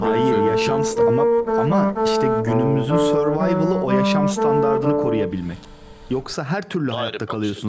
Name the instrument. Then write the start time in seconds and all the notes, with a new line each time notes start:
bassoon
0.00 A3
0.95 A#3
1.45 A3
1.68 G3
1.94 A3
2.45 A2
2.87 D3
3.38 F#3
3.86 G3
4.35 A3
4.81 D3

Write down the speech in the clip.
Hayır yaşam sta- ama ama işte günümüzün survival'ı o yaşam standardını koruyabilmek. Yoksa her türlü Ayrı hayatta bakış kalıyorsun.